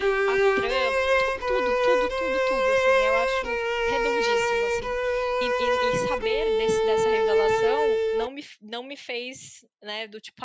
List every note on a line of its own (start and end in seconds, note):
0.00 0.69 G4
0.69 1.38 C5
1.40 2.09 B4
2.09 3.43 C5
3.43 4.81 A#4
4.82 6.19 B4
6.21 8.27 A4